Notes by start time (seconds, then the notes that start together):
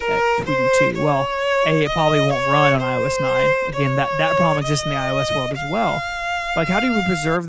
0.00 A#4
0.46 C5
0.94 C#5
1.85 D#5
2.30 C#5
2.79 C5
3.73 C#5
4.61 D#5
5.55 F5